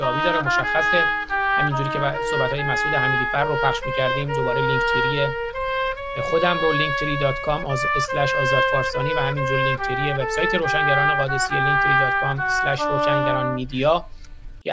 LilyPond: \new Staff \with { instrumentName = "oboe" } { \time 4/4 \tempo 4 = 141 dis'4 f'8 gis'4. g'4 | dis'4 ais'4 gis'2 | ais'4 c''4 ais'2~ | ais'4 c''4 cis''2~ |
cis''2 d''4 c''4~ | c''4 b'4 c''4 g'4 | a'4 g'4. fis'8 g'4~ | g'4 fis'4 d'2 | }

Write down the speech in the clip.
آبی داره مشخصه. همینجوری که صحبت های مسعود حمیدی فر رو پخش می‌کردیم دوباره Linktree ی خودم رو linktree.com آز... slash آزاد فارسانی و همینجور Linktree وبسایت روشنگران قادسی linktree.com slash روشنگران media که